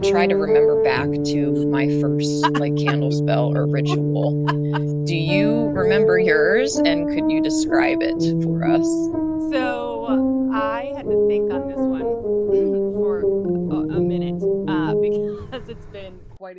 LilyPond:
\new Staff \with { instrumentName = "tuba" } { \time 4/4 \tempo 4 = 125 g4 a4 d2~ | d1~ | d2. d'4 | a2 d'4 dis'4 |
e'4 e4 e'4 dis'4 | cis'4 c'4 cis'4 gis4 | cis'8 c'8 ais8 gis8 g4 gis8 g8 | f8 dis8 f4 g8 dis8 gis4 | }